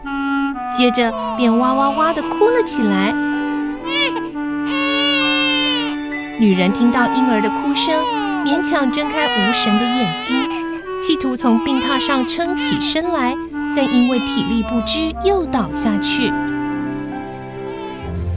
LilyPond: \new Staff \with { instrumentName = "clarinet" } { \time 4/4 \tempo 4 = 111 cis'4 b4 a2 | e'4 d'2 e'4 | d'1 | cis'2. d'4~ |
d'4 b2 e'4 | fis'4 e'2 d'4 | e'4 d'4 cis'4 a4 | ais8 c'8 d'2. | }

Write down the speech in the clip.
接着便哇哇哇的哭了起来。女人听到婴儿的哭声，勉强睁开无神的眼睛，企图从病榻上撑起身来，但因为体力不支，又倒下去。